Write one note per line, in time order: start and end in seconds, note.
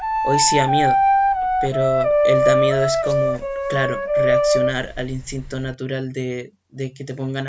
0.00 0.66 A5
0.66 1.33 G5
1.33 1.67 F#5
1.71 2.03 E5
2.03 2.70 D5
2.70 3.02 E5
3.02 3.36 D5
3.40 4.06 C#5
4.06 4.74 D5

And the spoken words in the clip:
hoy sí da miedo pero el da miedo es como claro reaccionar al instinto natural de, que te pongan